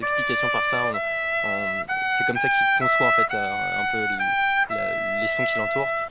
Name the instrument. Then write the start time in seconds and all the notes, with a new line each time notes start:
trumpet
0.01 D5
0.93 E5
1.87 F#5
2.34 G5
2.80 E5
3.29 F#5
4.19 G5
4.69 E5